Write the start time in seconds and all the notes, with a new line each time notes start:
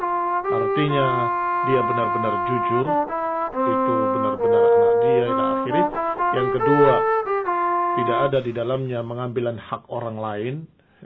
0.00 F4
0.44 G4
0.88 F4
2.85 D4
3.08 E4
3.52 C4
4.38 A#3
5.25 C4
5.69 D4
5.94 E4
6.17 F4
6.35 G4
6.59 A4
7.25 G4
7.45 F4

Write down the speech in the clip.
artinya dia benar-benar jujur, itu benar-benar anak dia, ila akhirnya. Yang kedua, tidak ada di dalamnya mengambilan hak orang lain,